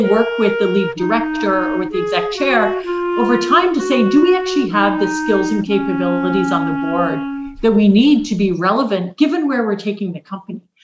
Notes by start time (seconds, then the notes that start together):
0.00 A#4
0.96 D#4
1.90 G#4
2.34 F#4
2.83 F4
3.75 F#4
4.68 D#4
5.66 C#4